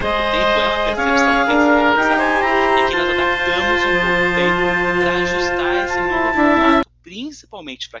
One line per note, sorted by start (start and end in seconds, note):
0.00 0.96 G#3
0.00 1.94 G#4
0.00 0.96 C5
0.00 0.96 D#5
0.96 1.45 C#4
0.96 1.46 C#5
0.96 1.93 F5
1.46 1.96 D4
1.46 2.17 A#4
1.96 2.42 D#4
1.96 2.91 G4
1.96 2.19 G5
2.17 6.32 C5
2.17 2.41 G#5
2.41 2.91 E4
2.41 2.90 A#5
2.91 6.32 F4
2.91 3.89 F4
2.91 5.59 A5
3.91 5.35 F3
5.35 6.08 F4
5.62 5.87 G5
5.87 6.83 A5
6.10 6.34 E4
6.33 6.59 D4
6.33 6.82 E4
6.33 6.83 E5
6.60 6.83 C#4